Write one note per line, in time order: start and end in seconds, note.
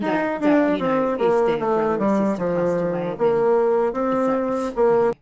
0.01 0.40 D#4
0.40 0.79 D4
0.79 1.18 C4
1.18 1.58 A#3
1.59 1.98 A3
1.98 2.37 G3
2.37 3.16 F3
3.18 3.93 A#3
3.93 4.72 C4
4.75 5.13 A#3